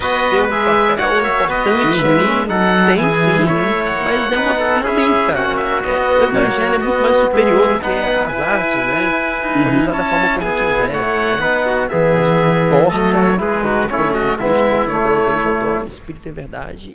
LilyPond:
<<
  \new Staff \with { instrumentName = "oboe" } { \time 4/4 \tempo 4 = 121 dis''4 e''4 fis''8 e''8 dis''4 | e''4 fis''4 gis''4 e''8. fis''16~ | fis''4.~ fis''16 e''4 fis''8 e''8 dis''16~ | dis''8. cis''4 dis''4 e''4 fis''16~ |
fis''8. gis''2.~ gis''16 | a''4 gis''4 fis''2 | e''2 dis''8 cis''8 b'4 | cis''8 dis''8 e''4 cis''2 | }
  \new Staff \with { instrumentName = "trumpet" } { \time 4/4 b'2 cis''4 b'4~ | b'4 a'4 gis'4 cis''4~ | cis''8. b'8 a'8 gis'4 fis'4~ fis'16~ | fis'2~ fis'8. gis'4 b'16~ |
b'1 | cis''4 gis'4 cis''4 b'8 fis'8 | gis'2 a'4 gis'8 fis'8 | e'8 fis'8 e'2. | }
  \new Staff \with { instrumentName = "trombone" } { \time 4/4 fis'4 gis'4 fis'2 | b8 cis'8 dis'4 e'2~ | e'8. dis'4 e'4 cis'4 b16~ | b8. fis4 b2 dis'16~ |
dis'8. e'2.~ e'16~ | e'2. dis'4 | b2 a4 e'8 dis'8 | cis'4 b4 a2 | }
  \new Staff \with { instrumentName = "cello" } { \time 4/4 b4 gis4 ais4 b8 a8 | gis4 fis4 e4 a4 | ais8. b4 cis'4 ais4 b16~ | b8. ais4 b4 gis4 b16~ |
b8. e'2~ e'16 dis'4 | cis'4 b4 a4 b4 | e2 fis4 gis4 | a4 gis4 a2 | }
>>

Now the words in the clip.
seu papel importante uhum. ali, tem sim. Uhum. Mas é uma ferramenta. É, é, o evangelho é. é. muito mais superior do que as artes, né? Pode uhum. usar da forma como quiser, né? Mas o que importa, né, de acordo com Cristo, é né, que os adoradores o adorem, espírito e verdade,